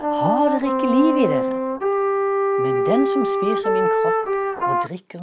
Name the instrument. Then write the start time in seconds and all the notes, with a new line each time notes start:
trombone
0.00 D4
0.62 C4
1.80 G4
3.63 A4
4.26 G4
4.60 F4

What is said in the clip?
har dere ikke liv i dere. Men den som spiser min kropp og drikker